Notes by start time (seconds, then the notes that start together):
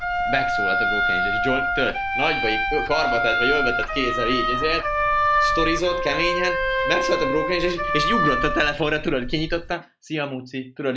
0.00 F5
1.93 G5
2.89 F5
3.87 D#5
4.83 D5
5.83 C5
7.76 D5